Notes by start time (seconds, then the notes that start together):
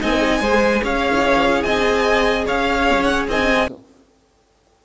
0.00 C4 D#4 D#5 G#5
0.40 G#3 G#4 C5
0.83 C#4 C#5 F5
1.62 C4 D#5 G#5
2.45 C#4 C#5 F5
3.03 F#5
3.27 C4 D#5 G#5